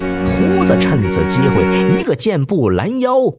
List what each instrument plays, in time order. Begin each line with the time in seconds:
0.00 cello F#2, viola A#3, violin C#4 F#4
1.00 cello F#3, viola C#4, violin F#4 A#4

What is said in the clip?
秃子趁此机会，一个箭步拦腰，